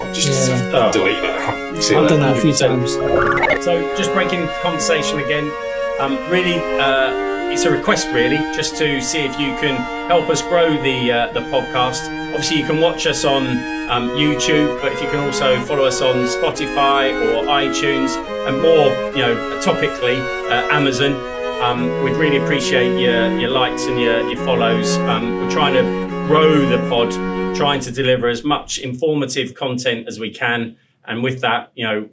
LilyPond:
<<
  \new Staff \with { instrumentName = "violin" } { \time 4/4 \tempo 4 = 69 fis''4 f''4 dis''4 cis''4 | f''2 cis''4 dis''4 | f''4 g''4 f''2~ | f''4 g''2 gis''4 |
dis''4 f''4 fis''4 gis''8 fis''8 | e''4 dis''4 e''4 fis''8 e''8 | dis''4 cis''2 b'4 | cis''4 ais'4 cis''4 ais'4 | }
  \new Staff \with { instrumentName = "violin" } { \time 4/4 cis''2 c''4 gis'4 | cis''2. c''4 | ais'1~ | ais'1 |
b'2 cis''4 gis'4~ | gis'8 ais'8 c''4 cis''2~ | cis''8 b'4. ais'4 fis'4 | gis'4 fis'4 gis'4 fis'4 | }
  \new Staff \with { instrumentName = "viola" } { \time 4/4 ais'4 gis'2 f'4 | gis'4 ais'2~ ais'8 gis'8 | g'8 f'8 dis'4 d'2~ | d'4 dis'2. |
fis'4 gis'4 fis'4 dis'4 | e'4 gis'2 fis'4~ | fis'8 gis'16 a'16 gis'4 fis'8 e'8 dis'4 | cis'1 | }
  \new Staff \with { instrumentName = "cello" } { \time 4/4 fis4 cis'4 gis4 cis4 | cis'8 c'8 ais8 gis8 ais4 c'4 | d'4 dis'4 ais2~ | ais4 dis2 dis'4 |
b4 ais8 gis8 ais4 c'4 | cis'4 gis4 cis'4 ais4 | b4 e4 fis4 b,4 | f4 fis4 f4 fis4 | }
>>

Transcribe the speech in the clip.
I've just Yeah. Oh. deleted it. I've later. done that a few times. So just breaking into the conversation again, um, really, uh, it's a request really, just to see if you can help us grow the uh, the podcast. Obviously, you can watch us on um, YouTube, but if you can also follow us on Spotify or iTunes, and more, you know, topically, uh, Amazon. Um, we'd really appreciate your your likes and your your follows. Um, we're trying to grow the pod, trying to deliver as much informative content as we can, and with that, you know,